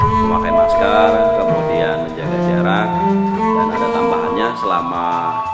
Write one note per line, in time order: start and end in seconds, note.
0.00 0.75 A3
0.75 1.49 A#3
1.49 2.24 D#3
2.24 2.98 F3
2.98 3.35 G3
3.36 3.74 A3
3.75 4.50 A#3